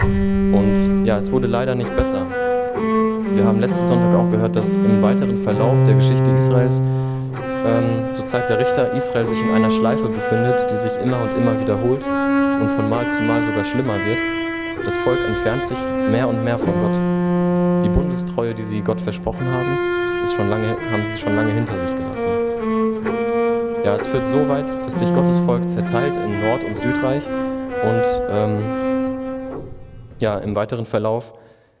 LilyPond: \new Staff \with { instrumentName = "double bass" } { \time 4/4 \tempo 4 = 65 g2 c'8 b8 a8 g8 | f4 g4 c2 | c'4 b4 a4 b4 | c'4 cis'4 d'4 e'4 |
f'4 c'4 f2~ | f4 f'4. e'8 d'8 c'8 | ais8 a8 ais4 c'4 f4 | f'8 e'8 d'8 c'8 b4 c'4 | }